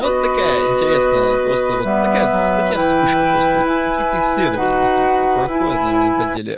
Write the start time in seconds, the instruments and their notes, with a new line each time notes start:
0.00 bassoon B3, clarinet F#4, oboe B4, flute D#5
1.83 bassoon G3, clarinet B3, flute E5
2.31 bassoon F#3
2.73 bassoon E3, clarinet E4, flute G5
3.65 bassoon E4, flute G#5
4.55 bassoon D#4, clarinet F#4, flute F#5
5.47 bassoon E4, clarinet E4, flute G#5